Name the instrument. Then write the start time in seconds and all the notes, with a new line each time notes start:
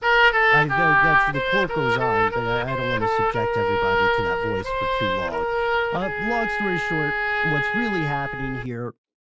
oboe
0.02 A#4
0.32 A4
0.68 G4
1.33 C5
1.68 A#4
1.99 A4
2.31 A#4
2.67 C5
3.00 A4
3.33 A#4
4.64 C5
5.32 A#4
6.01 G#4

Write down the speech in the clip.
I, that's the quote goes on, but I, I, don't want to subject everybody to that voice for too long. Uh, long story short, what's really happening here,